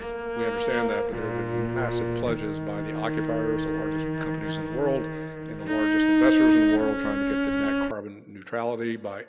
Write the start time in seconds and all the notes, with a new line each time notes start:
0.00 A#3
1.12 A#2
2.27 D#3
5.67 D#4
6.79 C#4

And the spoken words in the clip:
We understand that, but there have been massive pledges by the occupiers, the largest companies in the world, and the largest investors in the world trying to get to net carbon neutrality by